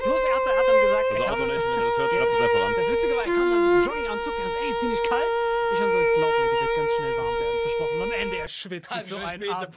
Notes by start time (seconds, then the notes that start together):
0.00 C5
1.30 A#4
3.25 F4
3.89 A#4